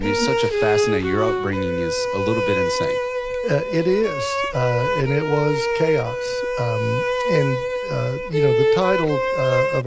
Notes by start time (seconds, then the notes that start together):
0.01 A#4
0.50 G#4
1.03 F#4
1.51 B4
4.03 C#5
4.53 B4
5.04 A#4
6.04 B4
8.32 A4
8.81 B4
9.08 C5